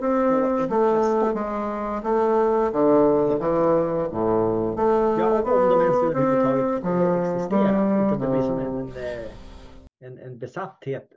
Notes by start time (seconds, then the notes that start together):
0.00 C4
0.69 A3
1.34 G#3
2.03 A3
2.72 D3
3.39 E3
4.11 A2
4.76 A3
5.43 B3
6.13 C4
6.82 F3
7.49 G3
8.17 C3